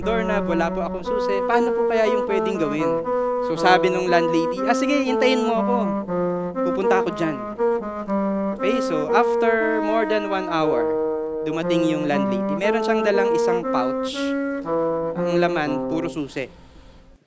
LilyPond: \new Staff \with { instrumentName = "bassoon" } { \time 4/4 \tempo 4 = 119 fis2 b4 ais4 | b8 a8 gis8 e8 b4 e4 | b4 c'4 a4 g4 | f4 c'8 ais8 gis4 ais8 gis8 |
g4 c'4 ais4 dis'4~ | dis'4 dis2 f4 | g4 a4 ais4 c'4 | cis'4 e4 f4 c4 | }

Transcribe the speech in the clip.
doorknob, wala po akong susi. Paano po kaya yung pwedeng gawin? So sabi nung landlady, ah sige, hintayin mo ako. Pupunta ako dyan. Okay, so after more than one hour, dumating yung landlady. Meron siyang dalang isang pouch. Ang laman, puro susi.